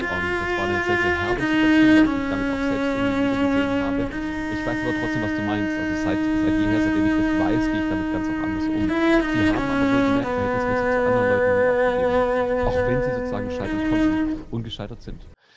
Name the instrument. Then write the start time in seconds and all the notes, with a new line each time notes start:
cello
0.00 F4
1.39 D#4
2.05 C#4
4.11 D#4
8.89 E4
9.20 D#4
9.56 C#4
10.23 B3
13.65 D#4